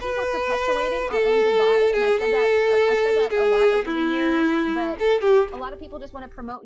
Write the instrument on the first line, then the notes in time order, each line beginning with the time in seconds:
violin
0.00 B4
1.11 A4
1.93 G#4
2.19 A4
3.30 G#4
3.86 E4
4.99 A4
5.21 G4